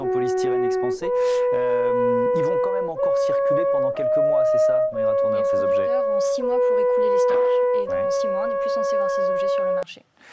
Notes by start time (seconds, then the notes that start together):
0.00 F#4
1.01 B4
2.95 C#5
3.94 D#5
4.92 C#5
6.40 B4
7.86 C#5